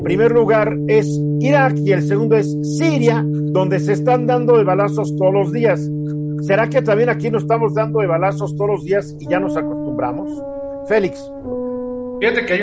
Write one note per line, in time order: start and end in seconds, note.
0.00 9.25 D3
9.25 10.34 D4
10.34 11.43 C#4
11.44 12.53 B3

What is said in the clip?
primer lugar es Irak y el segundo es Siria, donde se están dando de balazos todos los días. ¿Será que también aquí nos estamos dando de balazos todos los días y ya nos acostumbramos? Félix. Fíjate que hay